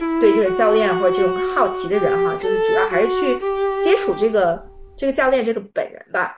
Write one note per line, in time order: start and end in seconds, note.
0.00 0.44 E4
0.44 1.91 F#4
1.91 2.40 G4
2.42 2.91 A4
2.91 3.40 F#4
3.40 4.38 G4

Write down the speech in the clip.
对这个教练或者这种好奇的人哈，就是主要还是去接触这个这个教练这个本人吧。